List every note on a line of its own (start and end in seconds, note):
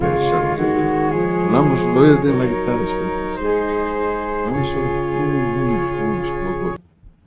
0.00 0.57 C#3
0.00 2.27 G#3
0.00 0.56 F4
0.00 3.36 C#5
0.57 1.12 D#3
0.57 1.11 F#4
1.11 2.25 F3
1.11 2.24 G#4
2.25 3.38 F#3
2.25 4.54 D#4
2.25 3.39 A#4
3.36 4.51 G#3
3.36 4.49 C5
3.43 6.76 G#4
4.52 6.76 C#3
4.52 6.76 F4
4.52 6.76 C#5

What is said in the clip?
והשלום, זה יודע. למה לא יודעים להגיד קדוש ריטס? למה שלא, הוא מוניש, הוא מוניש, כמו גוי.